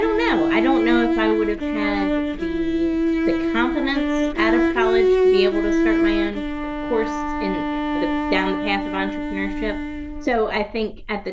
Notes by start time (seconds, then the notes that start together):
0.00 E4
1.59 D4
2.38 E4
3.93 D4
4.36 E4
4.74 F#4
5.51 E4
6.34 D4